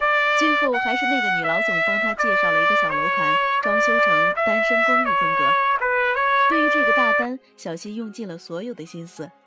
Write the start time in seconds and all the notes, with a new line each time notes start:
0.00 D5
0.73 F#5
1.43 E5
2.17 D5
2.89 C#5
3.62 D5
4.36 E5
5.05 C#5
5.80 B4
6.14 C#5
6.51 D5